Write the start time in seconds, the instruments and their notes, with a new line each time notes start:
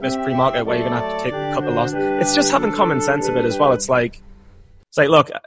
0.00 clarinet C4 E5, tuba C4, flute G4
0.64 tuba F#3, clarinet A3 D5, flute A4
1.28 tuba D3, clarinet D4, flute G4
1.59 flute F#4, clarinet C5
1.91 tuba G3, flute G4, clarinet B4
2.55 tuba F#3, clarinet A4, flute A4
3.19 tuba G3, clarinet B4
3.48 flute G4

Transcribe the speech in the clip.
this pre-market where you're gonna have to take cut the loss? It's just having common sense a bit as well. It's like it's like, look,